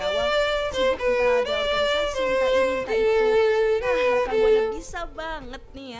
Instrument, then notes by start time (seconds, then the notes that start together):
violin
0.00 D5
0.72 C5
0.99 B4
1.45 D5
2.13 C5
2.87 A4
3.81 B4
4.30 A4